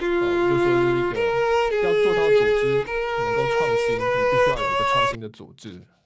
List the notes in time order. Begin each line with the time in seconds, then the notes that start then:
0.00 F4
1.14 A#4
1.70 G#4
2.86 A#4
3.98 B4
4.56 C#5